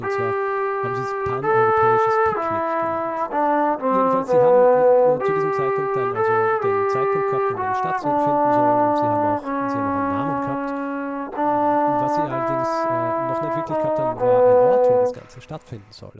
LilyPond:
\new Staff \with { instrumentName = "trombone" } { \time 4/4 \tempo 4 = 127 g'2. a'4~ | a'4 e'2 d'4 | c'4 b2 g'4~ | g'4 a'4 g'2 |
fis'4 d'2. | cis'1 | d'2 e'2~ | e'4 dis'4 b2 | }